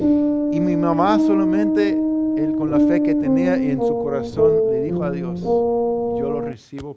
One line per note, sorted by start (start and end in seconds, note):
0.00 1.03 D4
1.03 2.67 D#4
2.70 3.23 D4
3.23 3.77 C4
3.77 4.32 A#3
4.36 4.87 A3
4.87 5.42 F3
5.44 6.53 A#3